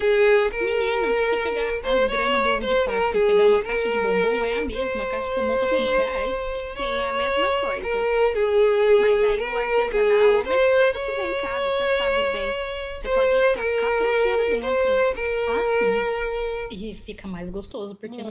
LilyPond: \new Staff \with { instrumentName = "violin" } { \time 4/4 \tempo 4 = 115 gis'4 ais'2~ ais'8 c''8 | cis''4 c''8 ais'8 gis'4 ais'4~ | ais'4 c''2.~ | c''4 cis''2 ais'4 |
gis'2 ais'4 gis'4 | c''4 cis''2.~ | cis''4 c''4 ais'2 | c''4 ais'2. | }